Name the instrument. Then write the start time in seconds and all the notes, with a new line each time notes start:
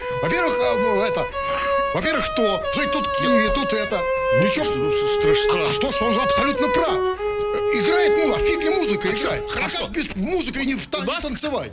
violin
0.00 B4
1.32 C#5
2.01 D#5
2.63 C#5
3.90 C5
4.59 G#4
5.90 C#5
6.55 B4
6.87 F#4
7.17 G#4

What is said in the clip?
Во-первых, а, ну, это... Во-первых, то. Знаете, тут киви, тут это. Ничего. слушайте, ну, все страш- А страшно. то, что он абсолютно прав. Э, Играет музыка, а фиг ли музыка А играет? хорошо. А как без музыки не, в не танцевать?